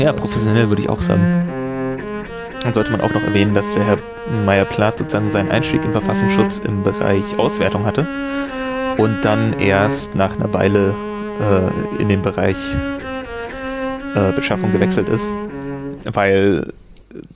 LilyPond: \new Staff \with { instrumentName = "cello" } { \time 4/4 \tempo 4 = 120 gis2 f4 c4 | gis8 ais8 c'8 d'8 dis'4 gis4 | ais2 dis2 | g4 gis2. |
cis'4 c'4 cis'4 cis4 | gis1~ | gis4 cis'4 c'8 ais8 c'4 | cis'4 fis4 gis4 cis4 | }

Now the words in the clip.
Ja, professionell würde ich auch sagen. Dann sollte man auch noch erwähnen, dass der Herr Meyer-Plath sozusagen seinen Einstieg im Verfassungsschutz im Bereich Auswertung hatte und dann erst nach einer Weile äh, in den Bereich äh, Beschaffung gewechselt ist, weil